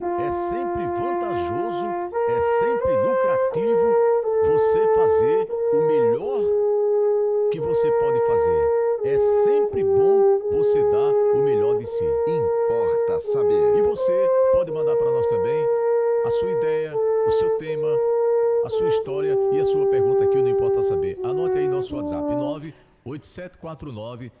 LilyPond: \new Staff \with { instrumentName = "horn" } { \time 4/4 \tempo 4 = 85 f'2. ais'4 | c''4 ais'4 a'4.~ a'16 ais'16~ | ais'8. gis'2 ais'4~ ais'16~ | ais'8. gis'4 g'4 gis'4~ gis'16~ |
gis'8. ais'2 gis'4 c''16~ | c''8. ais'2.~ ais'16 | a'4 ais'4. a'8 g'4~ | g'2 fis'4 d'4 | }